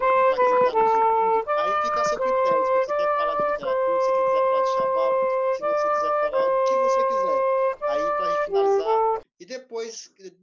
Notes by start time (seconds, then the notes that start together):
0.00 C5
0.35 B4
0.72 A4
1.45 D5
2.18 C5
2.86 D5
3.63 C5
5.60 D5
6.31 C5
7.80 D5
8.47 G4
8.82 A4